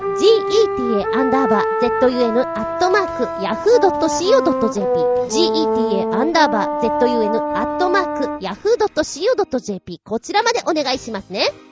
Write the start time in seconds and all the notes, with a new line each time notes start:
0.00 G4
1.03 A4
2.10 E4
3.71 D4
4.23 C4
4.76 B3
5.27 A3
6.32 D4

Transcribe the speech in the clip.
Geta アンダーバー zun アットマーク yahoo.co.jp geta アンダーバー zun アットマーク yahoo.co.jp こちらまでお願いしますね。